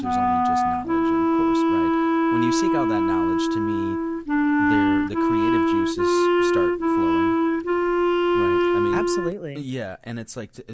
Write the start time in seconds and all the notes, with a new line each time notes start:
0.00 B3
0.84 E4
4.25 D4
5.11 E4
5.95 F4
6.78 E4
7.64 F4